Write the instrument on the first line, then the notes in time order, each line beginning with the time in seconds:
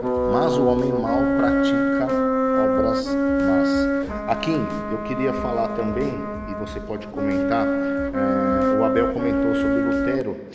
bassoon
0.00 B2
1.03 C#4
2.05 C4
3.03 C#4
4.08 G#3
7.13 C#4
8.12 C4
9.16 C#4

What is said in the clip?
mas o homem mau pratica obras más. Aqui eu queria falar também, e você pode comentar, é, o Abel comentou sobre Lutero,